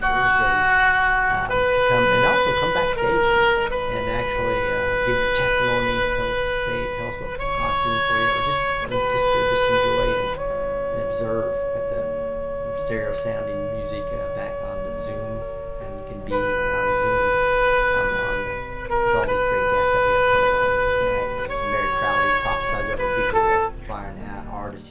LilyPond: \new Staff \with { instrumentName = "oboe" } { \time 4/4 \tempo 4 = 81 fis'2 b'2 | ais'4 b'2.~ | b'2 cis''2 | b'2 cis''2~ |
cis''1~ | cis''2 b'2~ | b'4. ais'8 b'2~ | b'4 cis''2 b'8 a'8 | }